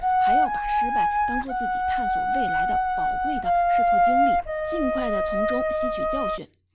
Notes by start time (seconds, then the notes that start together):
0.00 F#5
0.45 G#5
1.48 F#5
3.43 F5
4.45 D#5